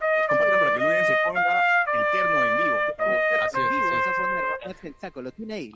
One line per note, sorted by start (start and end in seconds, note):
0.00 0.27 D#5
0.27 0.78 D5
0.78 1.32 D#5
1.34 1.86 F5
1.86 2.95 D5
2.98 3.53 D#5
3.54 4.63 C5